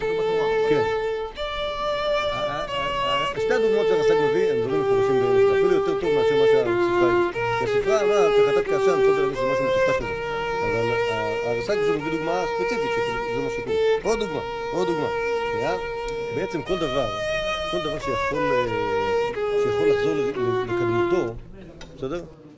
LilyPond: \new Staff \with { instrumentName = "violin" } { \time 4/4 \tempo 4 = 90 a'2 d''2 | cis''4 a'2 g'4~ | g'4 a'4 f'4 ais'8 gis'16 g'16 | gis'4 g'4 c''4 ais'4~ |
ais'4. gis'8 ais'2~ | ais'8 a'8 ais'2.~ | ais'4 dis''2 cis''8 b'8 | ais'4 gis'4. fis'8 f'4 | }